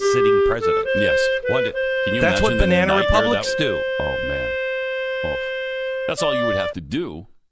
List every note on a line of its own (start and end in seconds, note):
0.00 0.56 G4
0.59 0.84 A4
0.84 1.42 C5
1.42 1.71 B4
1.73 2.84 C5
2.84 3.42 D5
3.43 6.14 C5
6.17 6.73 D5